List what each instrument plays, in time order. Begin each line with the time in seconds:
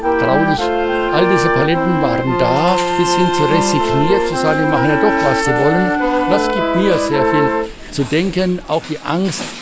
0.00 bassoon A#3, clarinet E4, oboe G4, flute G5
0.29 bassoon G3
0.56 bassoon A3, clarinet F4, oboe C5, flute F5
0.86 flute G5
1.12 bassoon A#3, oboe D5
1.70 bassoon C4, clarinet E4, oboe C5
2.25 bassoon F3, clarinet F4, flute A5
3.48 bassoon G3
3.77 bassoon A3
4.06 bassoon A#3
4.31 bassoon C4, flute G5
4.59 clarinet E4
4.73 oboe A#4
4.87 bassoon C#4, oboe A4
5.43 bassoon D4, clarinet D4, flute F#5
5.99 bassoon B3, oboe B4
6.28 bassoon A3
6.55 bassoon G#3, clarinet E4, flute E5
6.83 flute D5
7.11 bassoon A3, oboe A4, flute C5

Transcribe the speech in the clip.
traurig. All diese Paletten waren da, bis hin zu resigniert, zu sagen, die machen ja doch, was sie wollen. Und das gibt mir sehr viel zu denken. Auch die Angst,